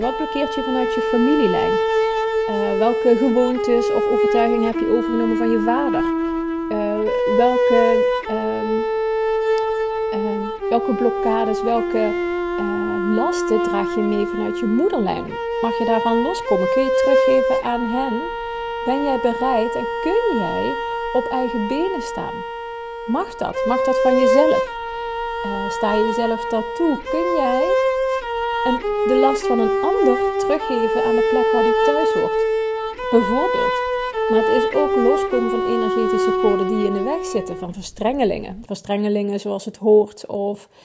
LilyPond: \new Staff \with { instrumentName = "violin" } { \time 4/4 \tempo 4 = 51 a'2. gis'4 | e'2 b'4 a'4~ | a'4 g'4 f'2~ | f'4 ais'4 c''4 ais'4~ |
ais'1 | c''4 ais'2 c''4 | ais'8 gis'8 g'4 a'2 | b'4 a'8 g'8 fis'2 | }